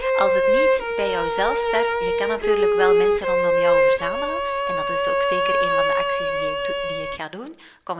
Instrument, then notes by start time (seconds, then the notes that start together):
violin
0.00 C5
0.79 A#4
2.41 G#4
3.22 C5
3.98 C#5